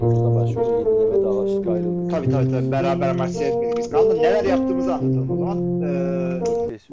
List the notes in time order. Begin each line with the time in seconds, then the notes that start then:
0.00 A#2
0.56 A#3
0.83 A3
1.11 G3
1.64 F3
2.25 C3
2.78 F3
3.34 A#3
3.92 A3
4.17 A#3
4.46 C4
4.99 C3
5.29 F3
6.40 A#3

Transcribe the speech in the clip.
9'da başlıyordu. 7'de vedalaştık ayrıldık. Tabii tabii tabii. Beraber maç seyretmedik biz. Kaan'la neler yaptığımızı anlatalım o zaman. Ee, değişik.